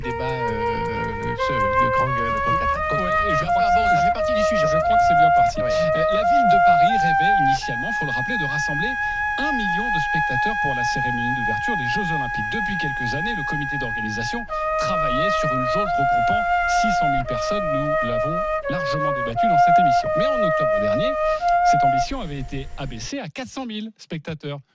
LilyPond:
\new Staff \with { instrumentName = "flute" } { \time 4/4 \tempo 4 = 87 ais'2 c''4 cis''4 | dis''4 f''4 dis''4 f''4 | dis''4 f''4 g''4 gis''4~ | gis''1~ |
gis''1~ | gis''4 dis''2 f''4~ | f''4 dis''2 cis''4 | f''4 dis''2 f''4 | }